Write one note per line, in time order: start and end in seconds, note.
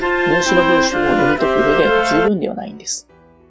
0.00 0.44 F4
0.00 0.46 F4
0.00 1.16 C5
0.00 0.44 A5
0.44 0.91 C4
0.44 0.90 E4
0.44 0.91 G5
0.91 1.37 D4
0.91 1.37 F4
0.91 1.36 F5
1.16 1.39 B4
1.36 1.58 C4
1.36 1.84 G4
1.36 2.28 C5
1.36 1.82 E5
1.58 1.81 A#3
1.83 2.28 A3
1.83 2.28 A4
1.83 2.28 F5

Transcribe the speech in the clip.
入試の文章を読み解く上で十分ではないんです。